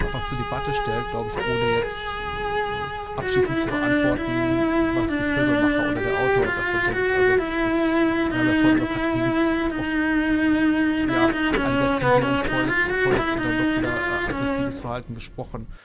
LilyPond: \new Staff \with { instrumentName = "cello" } { \time 4/4 \tempo 4 = 130 gis'2. ais'4 | gis'2. fis'8 e'8 | d'4 e'2 d'4~ | d'4 g'4 f'4 fis'4 |
e'2 dis'4 e'4~ | e'4 dis'2. | e'8 dis'8 cis'4 b8 cis'8 dis'8 f'8 | fis'8 e'8 dis'4 f'4 cis'4 | }